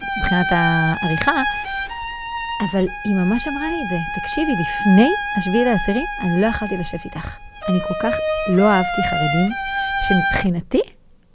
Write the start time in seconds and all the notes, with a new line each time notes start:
0.00 G5
0.94 G#5
1.64 G5
1.88 A#5
2.86 G#5
7.61 D#5
8.57 F5
9.50 G5